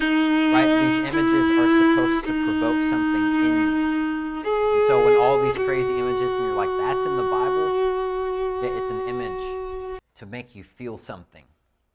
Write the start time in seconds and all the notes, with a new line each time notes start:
0.00 D#4
1.12 E4
2.24 D#4
4.43 G#4
5.56 F#4